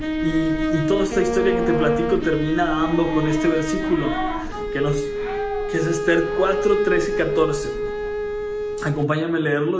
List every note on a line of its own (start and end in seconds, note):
0.00 1.10 D#4
1.10 2.21 A#3
2.21 4.47 D#4
4.51 9.03 G#4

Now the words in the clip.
y, y, toda esta historia que te platico termina dando con este versículo que, nos, que es Esther 4, 13, 14. Acompáñame a leerlo.